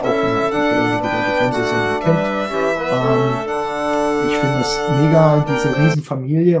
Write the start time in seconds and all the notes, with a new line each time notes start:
0.00 C#4 E4 A4 E5
0.51 D4 F#5
0.99 B3 B4 G5
1.50 A3 F#4 F#5
2.00 G3 B4 E5
2.48 E3 C#4 G4
2.75 B3 B4
2.98 A3 C#4 A4
3.45 D3 D4 F#5
5.01 D4
5.45 A#3 A#4 G5
5.70 A3 C5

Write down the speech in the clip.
auch immer derjenige, der die Fernsehsendung kennt. Ähm, ich finde es mega, diese Riesenfamilie.